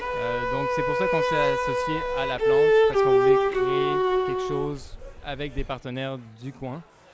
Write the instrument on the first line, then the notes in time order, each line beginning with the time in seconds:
violin
0.00 B4
2.39 A4
2.94 G4
3.53 F#4